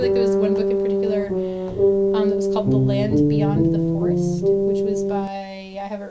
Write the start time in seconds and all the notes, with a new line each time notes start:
0.00 G3
1.28 F#3
1.76 G3
2.66 C3
3.10 D3
3.55 E3
3.99 F3
4.41 G3